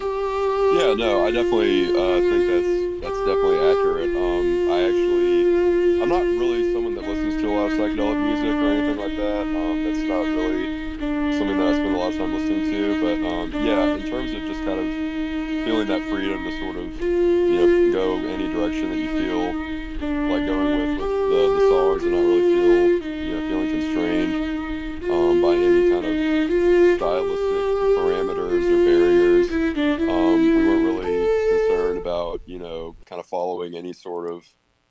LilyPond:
\new Staff \with { instrumentName = "viola" } { \time 4/4 \tempo 4 = 60 g'4 f'2 g'4 | f'2. dis'4 | d'4 dis'2 d'4 | dis'4. d'8 dis'2~ |
dis'4 f'4 dis'2 | d'4 g'4 f'4 dis'4~ | dis'4 f'4 dis'8 f'8 g'4~ | g'8 f'4 e'16 d'16 e'4 a'4 | }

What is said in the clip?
Yeah, no, I definitely uh, think that's that's definitely accurate. Um, I actually, I'm not really someone that listens to a lot of psychedelic music or anything like that. Um, that's not really something that I spend a lot of time listening to. But um, yeah, in terms of just kind of feeling that freedom to sort of, you know, go any direction that you feel like going with with the the songs and not really feel you know feeling constrained um, by any kind of stylistic parameters or barriers. Um, we weren't really concerned about, you know, kind of following any sort of,